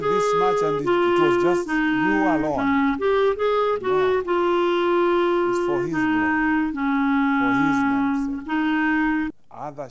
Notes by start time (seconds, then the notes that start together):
0.00 G#4
0.83 F4
1.65 D#4
2.55 C#4
2.98 G4
3.36 G#4
3.80 F#4
4.24 F4
5.90 D#4
6.73 C#4
8.45 D#4